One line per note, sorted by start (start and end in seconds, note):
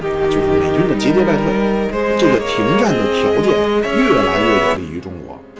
0.00 0.92 D#3
0.00 1.91 D#4
0.00 0.96 G4
0.00 3.81 D#5
0.92 1.87 G3
0.92 1.92 A#4
1.91 2.38 G#3
1.91 4.77 G#4
1.91 2.39 C5
2.38 2.86 A#3
2.38 2.87 C#5
2.87 3.34 C4
2.87 3.83 D#5
3.36 3.83 G#3
3.81 4.31 C#4
3.81 4.77 C#5
3.81 4.76 E5
4.31 4.77 B3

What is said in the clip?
啊，就是美军的节节败退，这个停战的条件越来越有利于中国